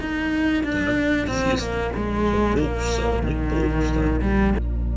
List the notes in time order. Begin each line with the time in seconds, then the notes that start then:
0.00 D#4
0.63 D4
1.27 C4
1.58 A#3
1.96 G#3
2.58 A#3
3.23 D#3
4.21 G3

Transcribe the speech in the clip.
tá? Existem, são poucos, são muito poucos, tá?